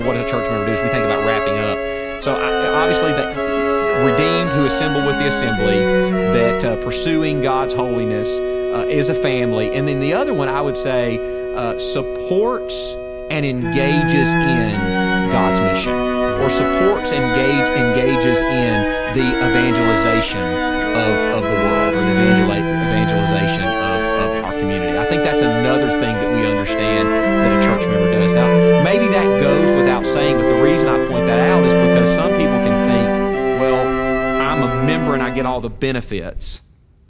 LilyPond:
<<
  \new Staff \with { instrumentName = "violin" } { \time 4/4 \tempo 4 = 54 e''2 fis''4 e''4 | fis''4. e''8 dis''2~ | dis''1~ | dis''16 gis''4 fis''8 e''8 dis''8 e''8 fis''8.~ |
fis''16 gis''4 fis''8 e''8 fis''4 e''8 fis''16~ | fis''16 g''4.~ g''16 fis''2 | e''4 d''2 c''4 | d''2 e''2 | }
  \new Staff \with { instrumentName = "violin" } { \time 4/4 cis''2 dis''4 cis''4~ | cis''4 b'8 ais'8 b'2~ | b'1~ | b'4~ b'16 ais'4 fis'4 b'8.~ |
b'4~ b'16 ais'4 b'4.~ b'16~ | b'4~ b'16 cis''8. a'4. b'8 | c''4. b'16 a'16 b'4 g'4 | a'4 g'2. | }
  \new Staff \with { instrumentName = "viola" } { \time 4/4 gis'2 a'4 gis'4 | cis'4 fis'2.~ | fis'1~ | fis'16 e'4 cis'4 b8 cis'8 dis'8.~ |
dis'16 e'8 dis'8 e'4 dis'4 e'8.~ | e'2 d'2 | e'4 a'4 g'8 f'8 e'4 | c'4 b4 c'4 b4 | }
  \new Staff \with { instrumentName = "cello" } { \time 4/4 cis'2 c'4 cis'8 b8 | ais8 gis8 fis4 b2~ | b1~ | b16 e4 fis4 b4.~ b16~ |
b16 e'8 dis'8 cis'4 b8 a8 gis8 fis16~ | fis16 e4 a8. d'2 | a8 g8 f4 g4 c4 | f4 g4 c2 | }
>>